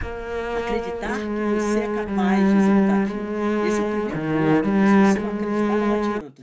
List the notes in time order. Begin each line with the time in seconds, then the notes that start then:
0.01 A#3
1.07 G#3
2.07 G3
3.07 G#3
4.14 D#3
4.63 G3
5.17 G#3